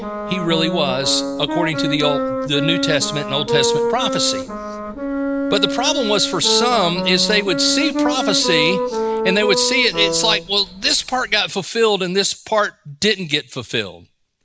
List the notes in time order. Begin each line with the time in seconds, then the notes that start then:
0.00 G#3
0.48 F#3
0.99 C#3
1.47 D#4
1.71 C#4
1.99 C4
2.50 C#4
2.99 G#3
3.46 A#3
3.95 C4
4.47 G#3
4.94 C#4
6.42 A3
6.69 G#3
6.94 F#3
7.45 C#4
7.92 D4
8.16 C#4
8.41 B3
8.90 A3
9.38 B3
9.92 E3